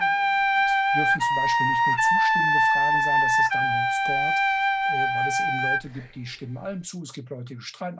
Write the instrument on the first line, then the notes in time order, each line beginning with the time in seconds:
trumpet
0.00 G5
1.19 A#5
1.97 A5
3.50 G5